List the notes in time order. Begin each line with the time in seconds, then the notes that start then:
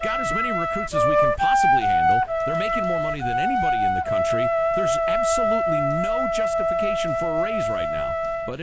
0.00 E5
0.91 D5
1.38 G5
1.79 F#5
2.26 E5
3.18 F#5
4.03 E5